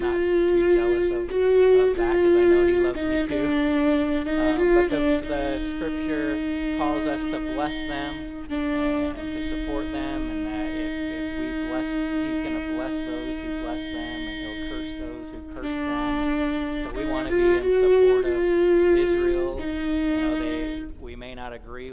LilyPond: \new Staff \with { instrumentName = "viola" } { \time 4/4 \tempo 4 = 92 f'2 fis'4 f'4~ | f'8 dis'8 d'4. dis'8 f'8 d'8 | dis'1~ | dis'4 d'4 dis'2~ |
dis'1~ | dis'1 | d'2 dis'8 f'8 fis'4 | f'2 dis'2 | }